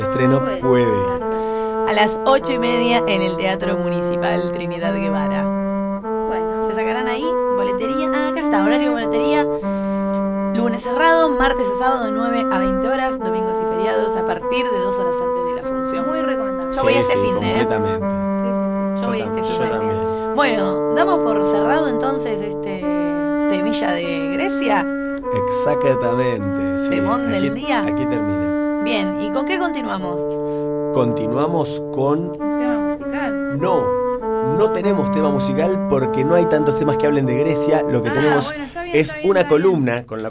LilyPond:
\new Staff \with { instrumentName = "bassoon" } { \time 4/4 \tempo 4 = 50 c'8 b8 a4 e4 f4 | g4 a4 b8 c'8 d'8 d8 | g4 b4 c'4 a4 | b4 c'4 b8 a8 g4 |
a4 d2 d'4 | cis'4 b4 cis'4 d'4~ | d'4 d2 d'8 cis'8 | b8 a8 g4 a4 d4 | }